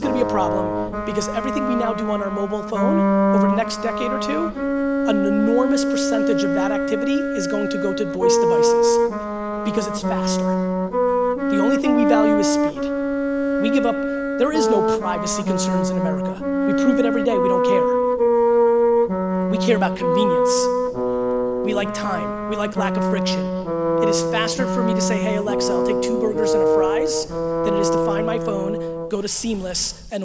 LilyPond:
\new Staff \with { instrumentName = "bassoon" } { \time 4/4 \tempo 4 = 66 gis,4 gis2 g4 | gis4 cis'2.~ | cis'4 ais4 gis4 fis4 | b8 cis'8 d'4 cis'2 |
a8 gis8 fis4 cis'4 b4 | ais4 fis4 b4 b,4 | gis4 fis4 e4 fis4 | b,4 dis4 e2 | }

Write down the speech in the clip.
gonna be a problem because everything we now do on our mobile phone over the next decade or two, an enormous percentage of that activity is going to go to voice devices. because it's faster. The only thing we value is speed. We give up, there is no privacy concerns in America. We prove it every day, we don't care. We care about convenience. We like time, we like lack of friction. It is faster for me to say, hey, Alexa, I'll take two burgers and a fries than it is to find my phone, go to Seamless, and